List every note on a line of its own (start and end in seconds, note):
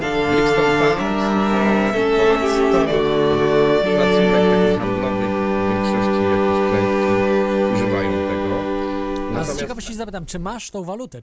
0.00 0.97 D3
0.00 1.92 D4
0.00 0.96 A4
0.00 0.95 F5
0.98 1.93 G3
0.98 1.92 A#4
0.98 2.86 E5
1.92 2.88 A3
1.92 2.88 C#4
1.92 2.40 A4
2.41 2.88 G4
2.86 3.81 D3
2.86 3.83 A3
2.86 3.85 F#4
2.86 4.77 D5
3.81 4.76 F#3
3.81 9.57 D4
3.81 4.80 A4
4.79 9.55 G3
4.79 9.57 G4
4.79 9.57 B4